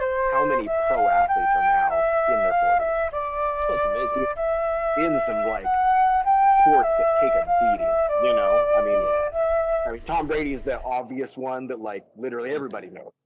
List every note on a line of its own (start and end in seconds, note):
0.00 0.62 C5
0.66 0.96 E5
0.96 1.27 F5
1.28 1.89 G5
1.89 2.50 E5
2.50 2.79 F5
2.79 3.10 E5
3.12 4.35 D5
4.35 5.59 E5
5.62 6.24 F#5
6.24 6.82 G5
6.82 7.44 E5
7.46 7.77 F5
7.77 8.08 E5
8.08 9.31 D5
9.31 9.93 E5